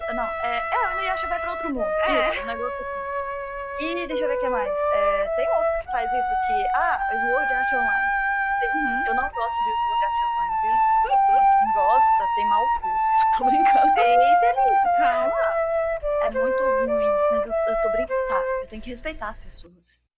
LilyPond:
\new Staff \with { instrumentName = "flute" } { \time 4/4 \tempo 4 = 103 e''2. dis''4 | cis''2. b'4 | d''4 e''4 fis''2 | g''1 |
ais''2 a''4 g''4 | a''4 ais''4 a''4 g''4 | f''4 g''8 f''8 e''4. d''8 | c''4 d''4 e''4 c''4 | }